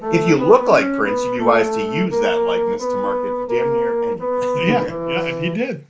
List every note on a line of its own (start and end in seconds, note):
0.00 0.35 A3
0.38 0.69 B3
0.69 1.03 C#4
1.03 1.38 B3
1.38 2.08 A3
2.10 2.78 A#3
2.78 3.47 B3
3.47 4.17 A#3
4.19 4.87 B3
4.87 5.57 E3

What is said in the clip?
if you look like Prince, you'd be wise to use that likeness to market damn near anything. yeah, yeah, and he did.